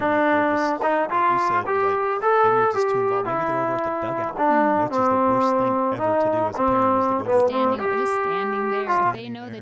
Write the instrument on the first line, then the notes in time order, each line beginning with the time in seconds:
trombone
0.00 D4
0.82 D#4
1.10 F4
1.66 G4
2.21 A4
2.74 G4
3.25 E4
4.37 D4
4.90 C4
5.98 D#4
6.56 C4
7.25 B3
7.50 C4
7.79 G4
8.87 F4